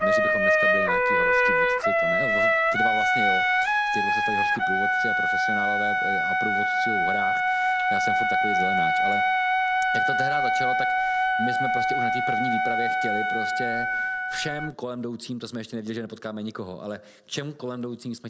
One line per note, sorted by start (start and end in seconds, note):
0.00 0.87 D#5
0.87 1.79 B4
1.83 2.74 E5
2.74 3.65 F#5
3.65 4.57 G#5
4.59 14.73 F#5